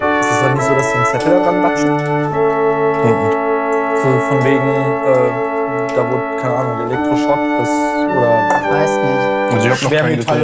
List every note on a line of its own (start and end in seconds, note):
0.00 0.56 D4
0.00 0.56 F#4
0.00 8.65 A4
0.00 0.56 D5
0.56 1.17 C#4
0.56 1.14 E4
0.56 1.13 E5
1.13 2.30 D4
1.13 1.74 D4
1.13 2.29 F#5
1.74 2.30 D3
2.30 6.91 A3
2.30 6.91 C#4
2.30 6.91 E5
6.91 8.07 D4
6.91 9.77 D4
6.91 8.07 F#5
8.07 8.63 F#3
8.07 8.62 A5
8.62 9.77 G3
8.62 9.77 B4
8.62 9.77 G5